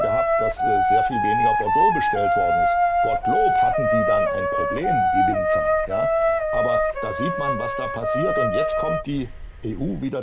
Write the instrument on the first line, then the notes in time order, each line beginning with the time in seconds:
flute
0.00 E5
0.56 F#5
1.10 G#5
1.65 A5
1.91 G#5
2.14 F5
3.21 F#5
3.72 D#5
4.26 C#5
4.81 F#5
5.33 D#5
5.89 E5
6.39 D#5
6.94 C#5
7.99 D#5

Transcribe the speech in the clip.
gehabt, dass äh, sehr viel weniger Bordeaux bestellt worden ist. Gottlob hatten die dann ein Problem, die Winzer, ja. Aber da sieht man, was da passiert. Und jetzt kommt die EU wieder